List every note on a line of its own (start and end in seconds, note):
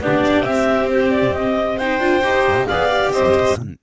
0.00 0.44 B3
0.00 0.44 D4
0.00 1.77 G4
0.00 0.44 D5
0.44 1.99 C4
0.44 1.78 C4
0.44 0.88 E5
0.89 1.11 C5
1.11 1.33 D5
1.33 1.78 D#5
1.77 2.00 D#4
1.77 2.66 C5
1.77 2.66 G5
1.99 2.21 D4
1.99 2.22 F4
2.22 2.67 D#4
2.22 2.67 G4
2.66 3.11 B3
2.66 2.90 G#4
2.66 3.12 D5
2.66 3.11 F5
2.90 3.55 G4
3.11 3.55 C4
3.11 3.55 C5
3.11 3.55 D#5